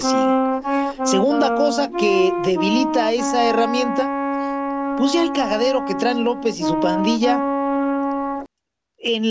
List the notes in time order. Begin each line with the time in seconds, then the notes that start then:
0.01 C4
0.61 C#4
0.96 C4
1.27 A#3
1.89 F4
2.51 D#4
3.12 C#4
6.56 D#4
7.17 C#4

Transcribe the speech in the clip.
siguen. Segunda cosa que debilita esa herramienta, pues ya el cagadero que traen López y su pandilla, en